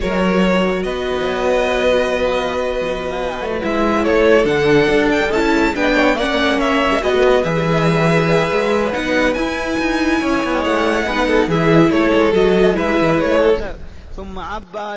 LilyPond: <<
  \new Staff \with { instrumentName = "violin" } { \time 4/4 \tempo 4 = 141 cis''2 dis''2~ | dis''1~ | dis''8 e''4 cis''4 fis''4. | g''8 a''4 g''4 fis''4 e''8~ |
e''8 dis''4 e''2~ e''8~ | e''4 fis''4 gis''2~ | gis''4 fis''2 e''4 | cis''4 dis''4 e''4 cis''4 | }
  \new Staff \with { instrumentName = "violin" } { \time 4/4 ais'2 b'2~ | b'1~ | b'4. a'2~ a'8~ | a'4. b'8 cis''8 d''4 cis''8~ |
cis''8 b'2.~ b'8~ | b'1 | cis''2 b'8 a'8 gis'4 | a'2 b'4. a'8 | }
  \new Staff \with { instrumentName = "viola" } { \time 4/4 fis'1~ | fis'1~ | fis'8 e'2 d'4.~ | d'8 e'4 d'4 cis'4.~ |
cis'8 fis'4 gis'2~ gis'8~ | gis'4 dis'4 e'2~ | e'2 dis'4 e'4~ | e'4 fis'4 e'2 | }
  \new Staff \with { instrumentName = "cello" } { \time 4/4 fis2 b2~ | b1 | a8 gis4 a4 d4 d'8~ | d'8 cis'4 b4 ais4.~ |
ais8 b4 e2~ e8 | gis4 b4 e'4 dis'4 | cis'8 b8 a4 b4 e4 | a8 gis8 fis4 gis8 e8 a4 | }
>>